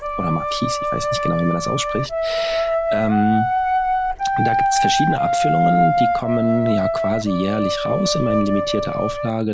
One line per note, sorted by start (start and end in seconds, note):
0.00 2.07 D5
2.08 3.09 E5
3.09 4.12 F#5
4.18 5.17 G5
5.17 6.20 F5
6.21 7.24 E5
7.25 9.30 D5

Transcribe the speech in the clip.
Oder Marquise, ich weiß nicht genau, wie man das ausspricht. Ähm, da gibt's verschiedene Abfüllungen, die kommen ja quasi jährlich raus, immer in limitierter Auflage.